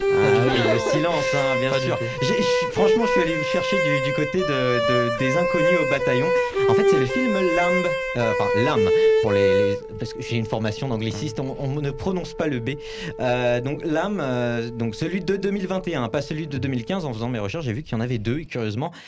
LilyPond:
\new Staff \with { instrumentName = "violin" } { \time 4/4 \tempo 4 = 110 g'4 c''2. | b'4 a'8 b'8 c''2 | d''4. c''4. b'4 | g'4 c''2 b'4 |
a'4 b'4 a'2~ | a'1~ | a'1~ | a'1 | }